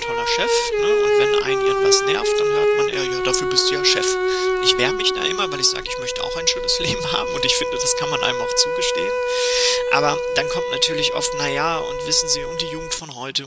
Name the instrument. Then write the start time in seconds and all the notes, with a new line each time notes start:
violin
0.00 A#4
0.71 G#4
1.45 G4
2.20 G#4
2.92 F#4
5.86 B4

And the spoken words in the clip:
toller Chef? Ne? Und wenn einen irgendwas nervt, dann hört man eher, ja, dafür bist du ja Chef. Ich wäre mich da immer, weil ich sage, ich möchte auch ein schönes Leben haben und ich finde, das kann man einem auch zugestehen. Aber dann kommt natürlich oft, na ja, und wissen Sie, und die Jugend von heute